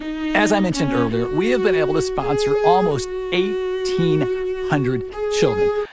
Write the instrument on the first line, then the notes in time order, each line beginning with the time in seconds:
viola
0.00 D#4
0.73 C#4
1.10 F#4
2.19 G#4
2.90 F#4
5.13 G#4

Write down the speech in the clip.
As I mentioned earlier, we have been able to sponsor almost 1,800 children.